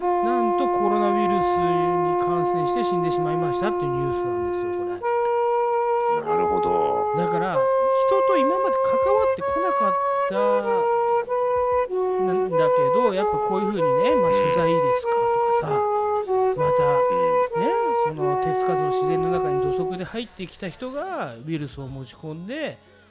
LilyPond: \new Staff \with { instrumentName = "saxophone" } { \time 4/4 \tempo 4 = 96 f'1~ | f'1 | ais'2 gis'2 | c''2. cis''4~ |
cis''8 b'8 ais'4 b'4 fis'4 | b'4 gis'4 b'2 | ais'4 gis'4 fis'8 b'4. | ais'4 fis'2. | }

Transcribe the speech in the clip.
なんとコロナウイルスに感染して死んでしまいましたっていうニュースなんですよ、これ。なるほど。だから、人と今まで関わってこなかったなんだけど、やっぱこういうふうにね、まあ、うん。取材ですかとかさ、また、うん。ね、その手つかずの自然の中に土足で入ってきた人がウイルスを持ち込んで、